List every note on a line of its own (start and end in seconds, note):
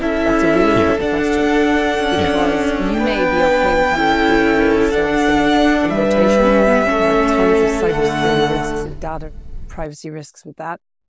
0.00 0.99 C#4
0.00 0.98 E4
0.00 2.95 A4
0.00 1.00 E5
0.99 3.94 D4
0.99 1.98 D4
0.99 2.92 F#5
1.98 2.97 C#4
2.92 3.96 B3
2.92 4.89 G5
2.98 3.97 B4
3.94 4.93 C#4
3.94 4.92 E4
3.94 5.93 A4
4.91 6.40 D4
4.91 5.89 D4
4.91 5.89 F#5
5.89 6.87 G3
5.89 6.88 B4
5.89 7.86 E5
6.42 6.66 C#4
6.66 6.84 B3
6.84 7.87 A3
6.84 7.83 C#4
6.84 8.85 A4
7.87 8.85 D3
7.87 8.86 A3
7.87 8.85 F#5